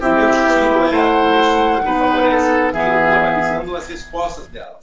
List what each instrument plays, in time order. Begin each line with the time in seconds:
0.00 bassoon C4, clarinet E4, oboe G4, flute E5
0.45 bassoon B3
0.90 bassoon A3, oboe C5, flute F#5
1.82 bassoon B3, clarinet D#4, oboe B4
2.31 oboe A4
2.72 bassoon E3, clarinet B3, oboe G#4, flute E5